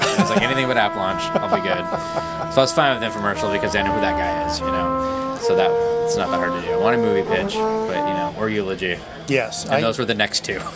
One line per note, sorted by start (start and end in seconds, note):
0.00 0.18 G4
0.18 0.39 F4
0.42 3.33 E4
3.34 3.75 D#4
3.78 4.58 D4
4.58 5.40 C4
5.40 6.23 A#3
6.24 6.63 C4
6.63 7.26 A#3
7.27 7.38 A3
7.40 7.50 G3
7.51 7.92 A3
7.92 8.34 D4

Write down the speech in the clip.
I was like, anything but app launch, I'll be good. So I was fine with infomercial because I know who that guy is, you know. So that it's not that hard to do. I want a movie pitch, but you know, or eulogy. Yes, and I- those were the next two.